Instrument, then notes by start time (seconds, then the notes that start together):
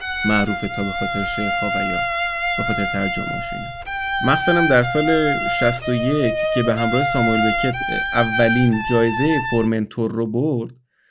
violin
0.00 F#5
0.46 F5
3.85 G5
4.81 F5
5.81 D#5
6.76 F5
7.72 G5
8.71 A5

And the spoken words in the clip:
معروفه تا به خاطر شعرها و یا به خاطر ترجمه‌هاش اینا. مخصوصا در سال 61 که به همراه ساموئل بکت اولین جایزه فورمنتور رو برد